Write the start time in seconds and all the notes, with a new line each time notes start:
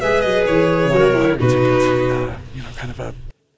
0.00 G#3 G#4 B4 E5
0.20 F#3 D#5
0.45 E3 C#5
0.92 F#3 F#4 A#4
1.14 E4
1.38 B2 D#4 F#4 B4